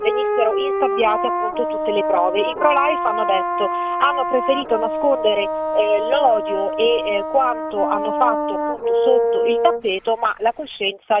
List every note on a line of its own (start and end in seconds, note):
0.00 0.50 G#4
0.50 1.02 G4
1.03 1.52 F4
1.52 2.56 D#4
2.57 4.64 F4
4.64 7.74 D#4
7.74 8.77 D4
8.78 9.81 A#3